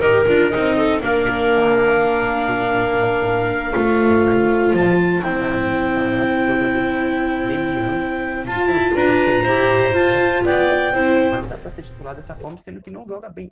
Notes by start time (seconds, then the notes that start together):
0.00 D#4 G4 A#4
0.27 D4 F4
0.49 D#4 D#5
0.56 C4
0.76 A4
1.00 A#3 D4 A#4 F5
3.73 A3 F4 C5
4.73 F3 A5
5.22 C4 E4 G5
8.46 F4 A5
8.66 E4
8.94 D4 B4 A#5
9.42 E4 G4 C5
9.92 F4 A5
10.44 B3 D5 G5
10.93 C4 E4 C5